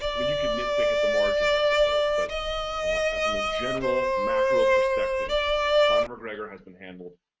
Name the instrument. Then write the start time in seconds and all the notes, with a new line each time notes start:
violin
0.00 D5
2.28 D#5
3.80 C5
5.29 D5